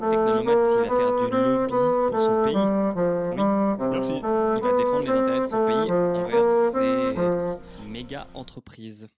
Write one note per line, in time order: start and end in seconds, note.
0.00 0.42 A3
0.45 0.87 A#3
0.87 1.29 B3
1.29 1.69 C4
1.69 2.11 B3
2.11 2.52 A3
2.52 2.94 G3
2.94 3.36 F3
3.36 3.77 G3
3.77 4.19 C3
4.22 4.60 A3
4.60 5.02 B3
5.06 5.48 C4
5.50 5.87 A3
5.87 6.29 F3
6.30 6.72 A#3
6.72 7.14 C4
7.16 7.58 F3